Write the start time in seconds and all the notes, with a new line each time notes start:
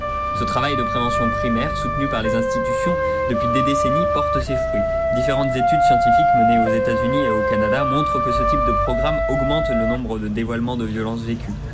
0.00 D5
2.22 C5
3.32 D5
4.46 E5
5.56 F5
6.65 C5
7.76 D5
8.86 E5